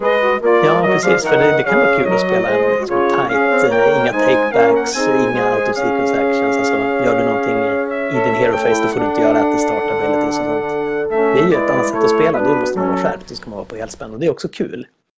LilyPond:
<<
  \new Staff \with { instrumentName = "trumpet" } { \time 4/4 \tempo 4 = 146 dis''4 d''4 dis''8 f''8 fis''4 | f''4 dis''2 cis''4 | f''4 g''4 gis''4 f''8 fis''8 | gis''2 f''2~ |
f''2.~ f''16 e''8.~ | e''8. g''4 fis''2~ fis''16~ | fis''2. e''4 | d''4 cis''4 b'4 a'4 | }
  \new Staff \with { instrumentName = "horn" } { \time 4/4 b'4 ais'4. d''8 dis''4 | cis''2 c''4 gis'4 | cis''2 c''4 ais'4 | gis'4 c''4 cis''2~ |
cis''1~ | cis''4.~ cis''16 a'2~ a'16~ | a'1 | b'4 a'4 fis'2 | }
  \new Staff \with { instrumentName = "saxophone" } { \time 4/4 gis'8 fis'8 f'4 fis'8 gis'8 ais'4 | gis'4 ais'8 fis'8 gis'8. fis'16 f'4 | gis'4 ais'4 dis'4 cis'4 | dis'4 gis'2.~ |
gis'2.~ gis'8. a'16~ | a'4 e'8. d'2~ d'16~ | d'2. cis'4 | e'2 d'4 cis'4 | }
  \new Staff \with { instrumentName = "bassoon" } { \time 4/4 gis4 ais8 gis8 fis8 f8 dis4 | cis4 fis4 gis4 cis4 | cis'8 c'8 ais4 gis4 ais4 | c'4 gis4 cis'2~ |
cis'1~ | cis'8. a4 d'2~ d'16 | d2. a4 | gis4 a4 b4 fis4 | }
>>